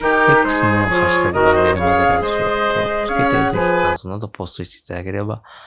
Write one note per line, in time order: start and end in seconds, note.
0.00 0.44 D#3
0.00 0.89 D#4
0.00 0.46 G4
0.00 0.42 A#4
0.42 0.88 G#3
0.42 1.33 G#4
0.42 0.86 C5
0.88 1.32 F3
0.88 1.33 F4
0.88 1.32 C#5
1.32 1.77 D#3
1.32 1.77 F#4
1.32 1.55 A#4
1.32 1.76 D#5
1.55 1.75 C5
1.75 2.21 C#3
1.75 3.96 G#4
1.75 2.19 C#5
1.75 2.22 F5
2.21 3.09 G#3
2.21 3.07 C5
2.21 3.08 D#5
3.07 3.53 C#4
3.07 3.51 C#5
3.07 3.31 F5
3.31 3.53 F#5
3.53 3.96 F3
3.53 3.96 B4
3.53 3.96 G#5